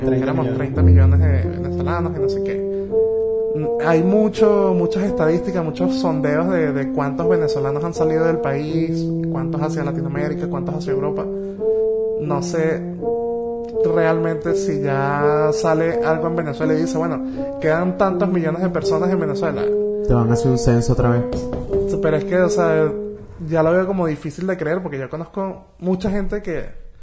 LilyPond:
\new Staff \with { instrumentName = "tuba" } { \time 4/4 \tempo 4 = 83 c4 f,4 f4 g4 | a4 ais4 a4 b4 | c'2 a4 ais4 | e2 f4 g4 |
a4 f4 ais4 a4 | g4 a4 ais4 c'4 | cis'4 f4 g4 gis4 | ais4 b4 g4 gis4 | }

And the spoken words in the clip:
que 30 éramos millones. 30 millones de venezolanos y no sé qué. Mm, Hay mucho, muchas estadísticas, muchos sondeos de, de cuántos venezolanos han salido del país, cuántos hacia Latinoamérica, cuántos hacia Europa. No sé realmente si ya sale algo en Venezuela y dice, bueno, quedan tantos millones de personas en Venezuela. Te van a hacer un censo otra vez. Pero es que, o sea, ya lo veo como difícil de creer porque yo conozco mucha gente que,